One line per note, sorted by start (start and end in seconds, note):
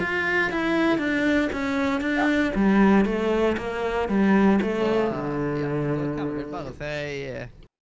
0.00 0.50 F4
0.50 0.98 E4
0.98 1.49 D4
1.52 2.01 C#4
2.01 2.52 D4
2.55 3.05 G3
3.05 3.56 A3
3.57 4.08 A#3
4.08 4.59 G3
4.61 5.11 A3
5.11 6.65 D3